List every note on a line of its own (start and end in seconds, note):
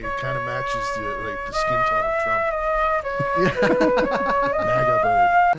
0.02 1.52 C#5
1.52 2.02 D#5
2.02 2.51 E5
2.51 3.01 D#5
3.03 3.53 C#5
3.55 4.05 B4
4.05 4.52 C#5
4.52 5.03 D#5
5.03 5.53 F5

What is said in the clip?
It kind of matches the like the skin tone of Trump. Yeah. MAGA bird.